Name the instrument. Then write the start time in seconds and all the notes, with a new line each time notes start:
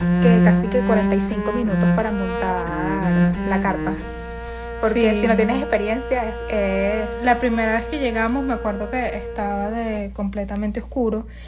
cello
0.00 F3
0.63 G3
1.32 G#3
1.69 F3
2.00 A#3
2.68 D#3
3.00 F3
3.35 G3
3.65 D#3
4.00 A#3